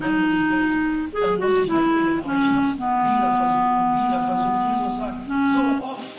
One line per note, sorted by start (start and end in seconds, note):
0.00 1.09 D#4
1.12 1.38 G#4
1.38 1.66 F#4
1.66 2.22 E4
2.24 2.76 C#4
2.76 5.26 B3
5.26 5.81 C#4